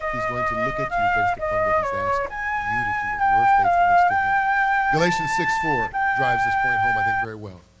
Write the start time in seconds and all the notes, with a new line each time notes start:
0.00 D#5
0.90 F5
1.38 D#5
1.82 C#5
2.29 G#5
3.19 G5
3.64 F5
4.09 G5
4.97 A5
5.92 G5